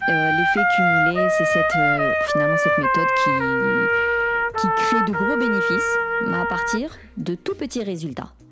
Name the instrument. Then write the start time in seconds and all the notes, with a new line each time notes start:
trumpet
0.00 G5
0.56 F5
1.14 D#5
1.71 F5
1.98 D#5
2.27 D5
2.83 C5
3.40 A#4
4.54 A4
5.13 A#4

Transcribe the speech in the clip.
Euh, l'effet cumulé, c'est euh, finalement cette méthode qui, qui crée de gros bénéfices à partir de tout petits résultats.